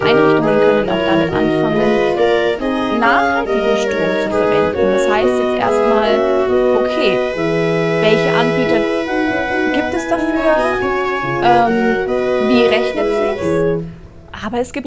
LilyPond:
<<
  \new Staff \with { instrumentName = "clarinet" } { \time 4/4 \tempo 4 = 139 ais'4 b'4 cis''4 dis''4~ | dis''4 d''4 dis''4 f''4 | dis''4 cis''4 b'4 cis''4 | dis''4 e''2 dis''4~ |
dis''4 e''2.~ | e''4 fis''2 gis''4~ | gis''2. fis''4 | dis''2 e''4 cis''4 | }
  \new Staff \with { instrumentName = "viola" } { \time 4/4 g'4 gis'4 ais'2 | b'4 ais'4 gis'2 | ais'2 gis'4 fis'4~ | fis'4 gis'4 fis'2 |
b'1~ | b'1 | cis''8 dis''8 cis''4. b'8 ais'4 | b'1 | }
  \new Staff \with { instrumentName = "horn" } { \time 4/4 dis'2 e'4 fis'4 | f'2 dis'4 cis'4 | ais4 dis'2 cis'4 | b2 cis'4 b4 |
fis'4 gis'2.~ | gis'4 fis'8 e'8 fis'8 dis'8 e'4~ | e'8 fis'4. f'4 fis'4~ | fis'2 e'8 fis'8 gis'4 | }
  \new Staff \with { instrumentName = "tuba" } { \time 4/4 dis4 gis4 fis8 e8 dis4 | gis4 ais4 c'4 cis'4 | g2 gis4 ais4 | b4 gis4 ais4 b4~ |
b4 e2. | e'4 dis'8 cis'8 dis'8 b8 e'8 dis'8 | cis'8 b8 cis'4 cis4 fis4 | b4 ais4 gis4 e4 | }
>>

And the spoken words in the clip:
Einrichtungen können auch damit anfangen, nachhaltigen Strom zu verwenden. Das heißt jetzt erstmal, okay, welche Anbieter gibt es dafür? Ähm, wie rechnet sich's? Aber es gibt